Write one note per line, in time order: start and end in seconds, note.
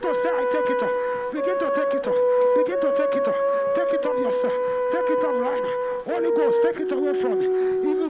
0.01 1.35 B4
1.35 2.03 C#5
2.04 2.69 B4
2.69 4.03 C#5
4.03 6.05 B4
6.07 6.75 A#4
6.76 8.09 F#4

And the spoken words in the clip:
to say, I take it off. Begin to take it off. Begin to take it off. Take it off yourself. Take it off right now. Holy Ghost, take it away from me. Evil